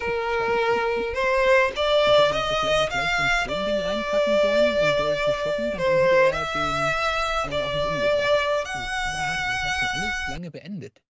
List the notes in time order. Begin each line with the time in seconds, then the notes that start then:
0.00 A#4
1.14 C5
1.76 D5
2.32 D#5
2.90 F5
3.48 D5
5.77 C5
6.32 E5
7.51 D5
8.64 F#5